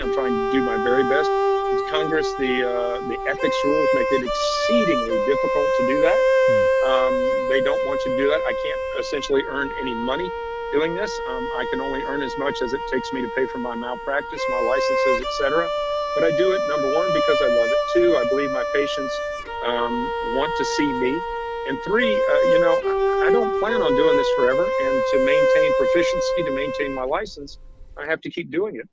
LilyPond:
\new Staff \with { instrumentName = "violin" } { \time 4/4 \tempo 4 = 71 g'1 | c''4 d''4 c''2~ | c''2. ais'4~ | ais'1~ |
ais'4 c''4 d''2~ | d''2. ais'4~ | ais'2 c''4 g'4 | b'4 c''2. | }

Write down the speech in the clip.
I'm trying to do my very best. Congress, the uh, the ethics rules make it exceedingly difficult to do that. Hmm. Um, they don't want you to do that. I can't essentially earn any money doing this. Um, I can only earn as much as it takes me to pay for my malpractice, my licenses, etc. But I do it number one because I love it. Two, I believe my patients um, want to see me, and three, uh, you know, I, don't plan on doing this forever. And to maintain proficiency, to maintain my license, I have to keep doing it.